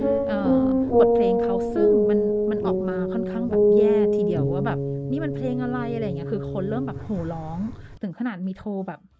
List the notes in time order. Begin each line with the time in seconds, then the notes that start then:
0.00 C#4
0.44 C4
0.91 A#3
1.75 G#3
2.63 F#3
3.49 G#3
4.35 C#3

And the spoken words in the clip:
บทเพลงเขาซึ่งมันมันออกมาค่อนข้างแบบแย่ทีเดียวว่าแบบนี่มันเพลงอะไรอะไรอย่างเงี้ยคือคนเริ่มแบบโห่ร้องถึงขนาดมีโทรแบบ